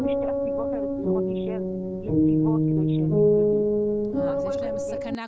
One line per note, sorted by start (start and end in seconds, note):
0.00 1.03 C#4
1.03 2.07 F#3
2.08 3.10 D#3
3.10 4.13 G#3
4.13 5.15 C#4